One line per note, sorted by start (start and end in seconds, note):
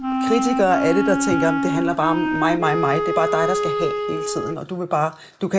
0.00 0.65 C4
0.66 1.96 C#4
1.97 2.58 D#4
2.58 4.54 G#4